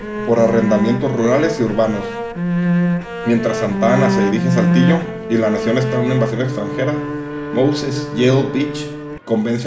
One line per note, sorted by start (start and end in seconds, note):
0.00 0.33 G#3
0.35 1.00 G3
1.00 1.66 A3
1.71 2.35 A#3
2.35 3.02 F3
3.02 3.35 A#3
3.35 3.69 A3
3.69 4.34 G3
4.34 5.01 F3
5.01 6.34 A3
6.34 9.18 D3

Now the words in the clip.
por arrendamientos rurales y urbanos. Mientras Santa Ana se dirige a Saltillo y la nación está en una invasión extranjera, Moses Yale Beach convence